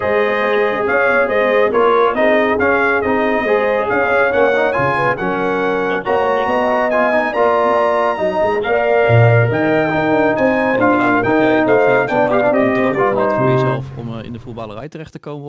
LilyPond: <<
  \new Staff \with { instrumentName = "trumpet" } { \time 4/4 \tempo 4 = 139 dis''2 f''4 dis''4 | cis''4 dis''4 f''4 dis''4~ | dis''4 f''4 fis''4 gis''4 | fis''2 ais''2 |
gis''4 ais''2. | f''2 g''2 | gis''4 f''4 g''4 f''4 | g''8 f''8 dis''4 d''8 c''4. | }
  \new Staff \with { instrumentName = "horn" } { \time 4/4 c''2 cis''4 c''4 | ais'4 gis'2. | c''4 cis''2~ cis''8 b'8 | ais'2 cis''4 dis''4~ |
dis''4 d''2 dis''4 | d''2 dis''4 ais'4 | c''4. ais'4. c''4 | d''4. c''8 b'4 g'4 | }
  \new Staff \with { instrumentName = "trombone" } { \time 4/4 gis'1 | f'4 dis'4 cis'4 dis'4 | gis'2 cis'8 dis'8 f'4 | cis'2 fis'2 |
f'8 dis'8 f'2 dis'4 | ais'2. dis'4~ | dis'4 f'4 dis'2 | d'8 g'16 d'16 g'4 f'8 dis'4. | }
  \new Staff \with { instrumentName = "tuba" } { \time 4/4 gis2 cis'4 gis4 | ais4 c'4 cis'4 c'4 | gis4 cis'4 ais4 cis4 | fis2 ais4 b4~ |
b4 ais2 fis8 gis8 | ais4 ais,4 dis4 dis'8 d'8 | c'4 d'4 dis'4 a4 | b4 c'4 g4 c4 | }
>>